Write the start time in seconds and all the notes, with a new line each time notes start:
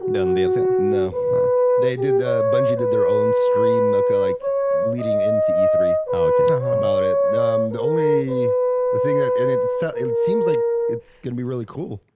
0.00 F#4
1.12 B4
1.96 G4
2.23 C#5
2.77 B4
4.40 C#5
4.98 D#5
6.07 B4
6.60 C#5
7.70 A#4
8.27 B4
9.93 A#4